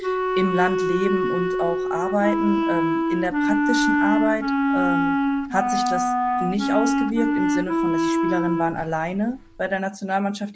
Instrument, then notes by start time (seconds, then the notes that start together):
clarinet
0.00 F#4
2.20 E4
3.29 D4
4.38 C#4
5.49 B3
6.56 C#4
7.12 D4
7.65 E4